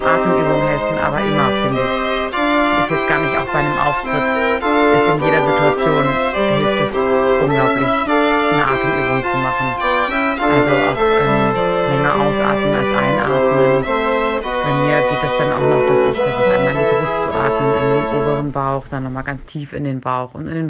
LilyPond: <<
  \new Staff \with { instrumentName = "violin" } { \time 4/4 \tempo 4 = 104 c''2 d''4 dis''4 | f''4 g''4 a''4 g''4 | f''4 g''8 f''8 e''4 d''4 | c''4 e''4 f''4 g''4 |
a''4 g''4 f''4 e''4 | d''2. c''4 | e''4 dis''2 b'4 | e''2 cis''2 | }
  \new Staff \with { instrumentName = "viola" } { \time 4/4 g'4 c''4 b'4 c''4 | d''4 c''2~ c''8 ais'8 | a'4 g'4. c''4 b'8 | g'4 e''4 d''4 c''4~ |
c''4 d''8 e''8 a'8 b'8 c''4~ | c''2 b'4 g'4 | c''4 b'2 fis'4 | b'4 a'8 gis'8 a'2 | }
  \new Staff \with { instrumentName = "trombone" } { \time 4/4 dis'2 g'2 | f'4 g'4 f'4 e'4 | f'4 d'4 e'8 f'8 g'4 | e'4 a'8 e'8 a'4 g'4 |
f'4. e'8 f'8 g'8 a'4~ | a'4 g'4. f'8 e'4 | c'4 fis'2 dis'8 cis'8 | b4 e'2. | }
  \new Staff \with { instrumentName = "bassoon" } { \time 4/4 c'4 gis4 g4 c'4 | d'4 e'4 f'4 c'4 | d'4 b4 c'4 g4 | c4 cis'4 d'4 e'4 |
f'4 b8 cis'8 d'4 a8 g8 | f4 g2 c4 | a4 b2 a4 | gis8 fis8 e4 a2 | }
>>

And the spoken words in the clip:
Atemübungen helfen aber immer, finde ich. Ist jetzt gar nicht auch bei einem Auftritt ist in jeder Situation, hilft es unglaublich, eine Atemübung zu machen. Also auch ähm, länger ausatmen als einatmen. Bei mir geht das dann auch noch, dass ich versuche einmal in die Brust zu atmen, in den oberen Bauch, dann nochmal ganz tief in den Bauch und in den